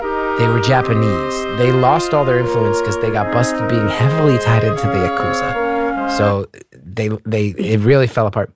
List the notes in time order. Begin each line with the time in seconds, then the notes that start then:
0.00 D#4 G4 A#4 D#5
0.80 C4 C5
1.60 F4
2.40 A#3 A#4 C#5
3.18 C4 D#4 G#4 D#5
3.59 A#4
3.95 G#3 G#4 C5
4.74 C#4 C#5 F5
5.16 C4
5.53 A#3 C#4
5.96 G#3 C5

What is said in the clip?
They were Japanese. They lost all their influence because they got busted being heavily tied into the yakuza. So they they it really fell apart.